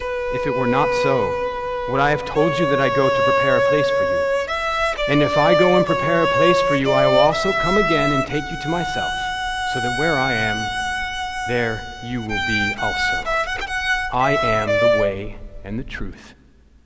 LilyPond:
\new Staff \with { instrumentName = "violin" } { \time 4/4 \tempo 4 = 127 b'1~ | b'4 cis''2.~ | cis''4. e''4 d''4.~ | d''8 cis''2 d''4 e''8~ |
e''4. fis''2~ fis''8~ | fis''1~ | fis''2 g''4 fis''4 | e''8 fis''16 g''16 fis''4 e''4 d''4 | }